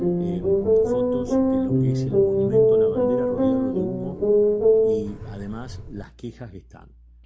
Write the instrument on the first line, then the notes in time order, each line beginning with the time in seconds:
tuba
0.00 F3
0.42 G3
0.64 A3
0.84 B3
1.29 C4
1.69 C3
2.12 G3
2.51 A3
2.94 B3
3.36 C4
3.73 F#3
4.20 G#3
4.60 A3